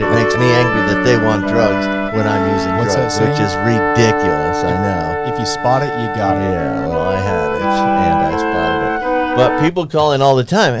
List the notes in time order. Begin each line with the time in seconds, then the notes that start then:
0.00 D3 F#4 A4 D5
0.36 E3 E4
0.70 F#3 D4
1.40 G3 B4 E5
2.11 A3 C#4 A4
2.83 D3 D4 F#5
6.18 D4
6.54 C#4
6.88 B3 B4
7.24 A3
7.58 G3 E4 G5
8.28 A3 C5 F#5
9.01 B3 D#4 B4
9.38 A4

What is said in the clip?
It makes me angry that they want drugs when I'm using What's that drugs, which saying? is ridiculous. I know. If you spot it, you got it. Yeah, well, I had it and I spotted it. But people call in all the time.